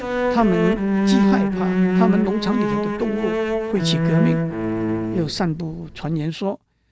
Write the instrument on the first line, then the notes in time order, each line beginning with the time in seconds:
cello
0.00 B3
0.41 A3
0.77 G3
1.51 F#3
2.24 G#3
2.99 A3
3.78 E3
4.50 A2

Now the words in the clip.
他们既害怕他们农场里头的动物会起革命，又散布传言说，